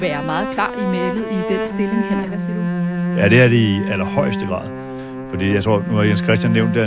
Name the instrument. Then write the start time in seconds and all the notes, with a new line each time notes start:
cello
0.00 C4
0.58 B3
1.18 A3
1.70 G3
2.27 F3
3.43 G3
4.54 C3
5.64 F3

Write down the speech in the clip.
være meget klar i mailet i den stilling, Henrik? Hvad siger du? Ja, det er det i allerhøjeste grad. Fordi jeg tror, nu har Jens Christian nævnt der